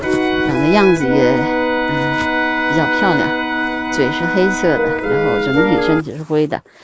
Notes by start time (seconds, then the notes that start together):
0.00 D#4 F#4 B4 F#5
0.51 E4 G#5
0.99 B3 D#4 F#5
4.75 A#3
5.02 G#3 F5
5.51 A#3 D4 A#4
5.76 G#4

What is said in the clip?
长的样子也，嗯，比较漂亮，嘴是黑色的，然后整体身体是灰的，